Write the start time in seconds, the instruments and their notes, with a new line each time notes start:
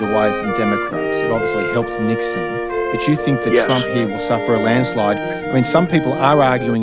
0.00 tuba G#3, horn C4, viola D#5, trumpet G5
0.43 tuba A#3, horn F4, viola D5, trumpet F5
0.89 tuba D#3, horn G4, viola A#4, trumpet D#5
1.34 tuba A3, horn F4, viola C5, trumpet F5
1.81 tuba A#3, viola A#4, trumpet D5
2.69 tuba A3, trumpet C5, viola C5
3.15 tuba A#3, viola A#4, trumpet D5
3.40 tuba A3
3.61 tuba G3, horn A#3, trumpet D#5
3.86 horn C4
4.08 tuba A#3, horn D4, trumpet F5
4.32 tuba G#3
4.50 tuba G3
4.75 tuba F3
4.97 tuba D#3, horn D#4, trumpet G5
5.21 tuba F3
5.41 tuba D#3, horn A#3, trumpet F5
5.64 tuba D3
5.88 tuba D#3, horn D#4, trumpet G5
6.12 tuba F3
6.30 tuba G3, horn A#3
6.54 tuba G#3, horn C4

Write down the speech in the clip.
away from Democrats. It obviously helped Nixon. But you think that yes. Trump here will suffer a landslide? I mean, some people are arguing